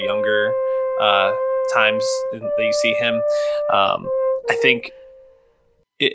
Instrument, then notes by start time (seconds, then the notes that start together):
horn
0.00 C5
2.41 D5
4.03 C5
4.43 A#4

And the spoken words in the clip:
younger uh, times that you see him. Um, I think it,